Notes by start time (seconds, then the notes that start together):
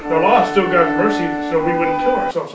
0.00 D3 D4 A4 F#5
0.83 D4
1.56 B3 B4 G5